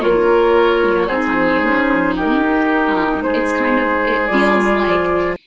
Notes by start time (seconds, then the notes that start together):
0.00 A#3 F4 A#4 C#5
1.07 C4 D#4 G#4 C5
1.62 C#4
2.15 D#4 G4 A#4
3.22 G#3 G#4 C5
4.26 G3 F4 D5
4.87 F3